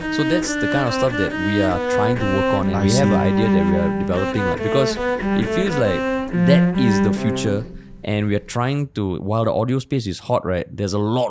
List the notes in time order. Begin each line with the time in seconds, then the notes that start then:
0.00 D#4
0.46 D4
0.87 C4
1.10 D4
1.30 D#4
1.71 B3
2.19 C4
2.61 G3
4.15 C4
4.36 B3
4.58 A3
4.96 B3
5.21 G3
5.44 A3
5.68 B3
5.84 C4
6.32 F3
6.74 G3
7.15 C3